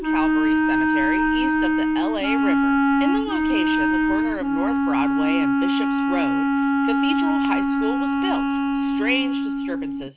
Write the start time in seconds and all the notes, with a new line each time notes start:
0.00 D#4
2.19 C#4
3.26 D#4
4.38 C#4